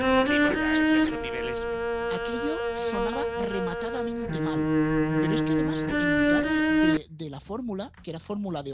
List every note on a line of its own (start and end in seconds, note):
0.00 0.26 C4
0.26 0.53 D4
0.53 1.07 D#4
1.08 4.28 A#3
4.28 5.89 D#3
5.91 6.43 D4
6.43 6.97 D#4